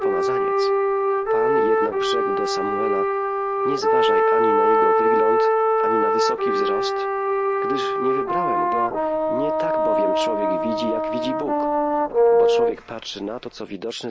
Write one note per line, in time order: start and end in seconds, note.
0.00 1.25 G4
1.25 1.89 A4
1.91 3.81 G4
3.81 6.36 A4
6.38 8.27 G4
8.27 8.91 F4
8.93 11.46 D#4
11.46 12.10 D4
12.10 12.74 A#3